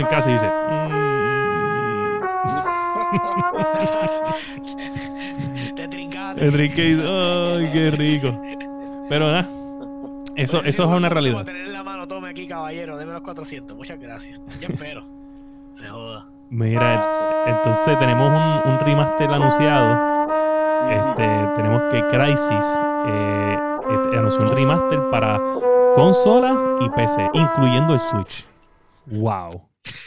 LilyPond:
\new Staff \with { instrumentName = "trombone" } { \time 4/4 \tempo 4 = 68 dis'4 gis'4. fis'8 f'4 | dis'4 cis'2.~ | cis'1~ | cis'1~ |
cis'2. dis'4~ | dis'2 d'4 dis'4 | d'2. c'4~ | c'4 b4 c'8 d'8 e'4 | }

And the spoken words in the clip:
en casa y dice, "Mm". Te trincaste. el trinque y dice, ay, qué rico. Pero nada, eso, eso es una realidad. tener en la mano, tome aquí, caballero, deme los 400. Muchas gracias. Yo espero. Se joda. Mira, entonces tenemos un, un remaster anunciado. Este, tenemos que Crysis eh, este, anunció un Uf. remaster para consola y PC, incluyendo el Switch. Wow.